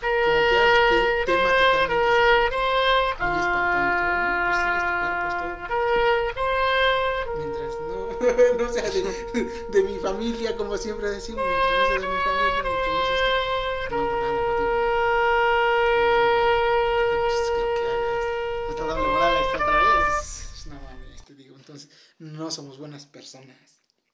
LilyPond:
\new Staff \with { instrumentName = "oboe" } { \time 4/4 \tempo 4 = 95 ais'2 c''4 ais'4 | c''4 f'2.~ | f'4 ais'4 c''4. ais'8~ | ais'1~ |
ais'2 c''4 cis''4 | c''2 ais'2~ | ais'1~ | ais'2 c''4 d''4 | }